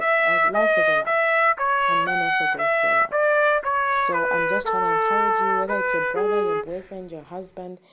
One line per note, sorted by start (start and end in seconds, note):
0.00 0.51 E5
0.54 1.05 D#5
1.05 1.56 E5
1.58 2.06 C#5
2.06 2.57 F#5
2.58 3.09 E5
3.11 3.62 D5
3.63 4.12 C#5
4.12 4.64 B4
4.65 5.68 A4
5.68 6.15 B4
6.15 6.66 G#4